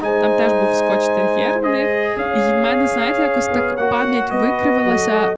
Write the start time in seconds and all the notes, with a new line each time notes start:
0.00 G#3 D#4 C5 G#5
1.62 G#4 D#5
2.16 C#4 C#5 F5
3.51 B3
3.76 A#3 F#4 F#5
4.30 B3 B4 D#5
4.84 F#3 A4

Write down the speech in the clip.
там теж був скотч-тер'єр в них. І в мене, знаєте, якось так пам'ять викривилася.